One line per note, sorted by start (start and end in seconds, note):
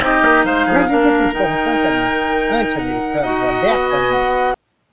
0.00 0.21 C4
0.00 0.89 D#4
0.00 0.45 G4
0.00 0.45 D#5
0.23 0.45 A#3
0.45 0.66 G#3
0.45 0.66 C5
0.45 1.33 F5
0.66 0.88 F3
0.66 0.88 G#4
0.88 1.33 A#3
0.88 1.32 D4
0.88 3.21 A#4
1.32 3.21 D#3
1.32 3.21 D#4
1.32 2.77 G5
2.77 3.88 F#5
3.21 3.65 D#4
3.21 4.54 F#4
3.21 4.54 D#5
3.67 4.54 B3
3.89 4.11 G#5
4.11 4.54 F#5